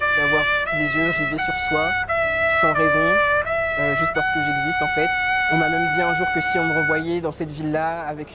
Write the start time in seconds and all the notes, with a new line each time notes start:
0.00 D5
0.66 E5
1.37 F#5
2.08 E5
2.74 D5
3.45 E5
4.14 F#5